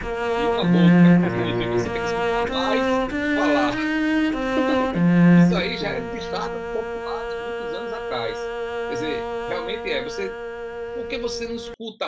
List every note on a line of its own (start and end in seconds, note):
0.02 0.62 A#3
0.62 1.23 F3
1.23 1.85 A#2
1.85 2.47 A#3
2.48 3.10 C4
3.10 3.71 D4
3.71 4.33 D#4
4.33 4.94 C4
4.94 5.56 F3
5.59 11.74 A#3